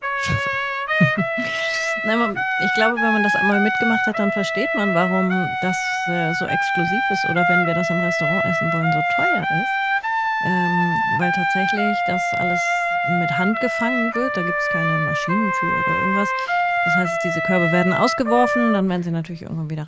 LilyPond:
\new Staff \with { instrumentName = "trumpet" } { \time 4/4 \tempo 4 = 102 cis''4. dis''8 e''2 | fis''4 gis''4 fis''4 e''4~ | e''4 fis''2 g''4~ | g''8 f''8 e''2 f''4 |
g''4 a''2 g''4 | f''2. e''4 | d''2 c''2 | f''4 e''2 d''4 | }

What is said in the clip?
Chefin? ich glaube, wenn man das einmal mitgemacht hat, dann versteht man, warum das äh, so exklusiv ist oder wenn wir das im Restaurant essen wollen, so teuer ist. Ähm, weil tatsächlich das alles mit Hand gefangen wird. Da gibt es keine Maschinen für oder irgendwas. Das heißt, diese Körbe werden ausgeworfen, dann werden sie natürlich irgendwann wieder